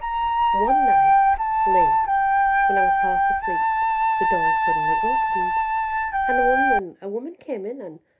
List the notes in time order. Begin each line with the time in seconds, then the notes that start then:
0.00 A#5
0.67 G5
1.38 A5
2.05 G5
3.40 A5
6.12 G5